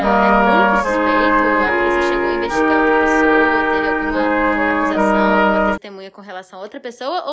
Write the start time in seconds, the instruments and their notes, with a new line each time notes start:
0.00 bassoon G3, clarinet A#3, oboe A#4, flute D#5
0.45 flute C#5
0.83 bassoon G#3, clarinet D#4, oboe G#4, flute C5
1.65 bassoon C#3, clarinet F4, flute A#4
2.48 bassoon D#3, clarinet D#4, oboe G4
4.13 bassoon G#3, oboe G#4, flute C5
4.56 flute C#5
4.92 bassoon G3, oboe A#4, flute D#5